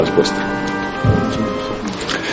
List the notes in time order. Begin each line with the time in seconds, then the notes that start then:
0.00 G3 D4 G4 A#4
0.91 C4 D#5
1.36 G#4 C5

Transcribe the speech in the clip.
respuesta.